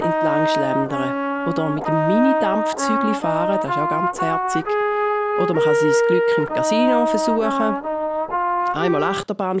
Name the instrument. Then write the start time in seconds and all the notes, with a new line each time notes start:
trombone
0.00 D#4
0.89 C#4
1.84 D#4
2.77 C#4
3.21 D#4
3.67 F4
4.18 F#4
4.64 G#4
5.54 A#4
6.49 D#4
7.40 C#4
7.82 D#4
8.30 F4
8.77 G4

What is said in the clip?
entlang schlendern oder mit dem Mini-Dampfzügli fahren, das ist auch ganz herzig. Oder man kann sein Glück im Casino versuchen. Einmal Achterbahn